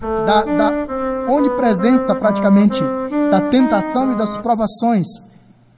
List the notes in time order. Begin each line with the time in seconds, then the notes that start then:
0.01 A3
0.45 D4
0.87 C4
1.36 B3
1.77 C4
2.21 G3
2.69 C4
3.10 D4
3.58 D#4
3.98 G#3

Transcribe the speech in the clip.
da, da onipresença praticamente, da tentação e das provações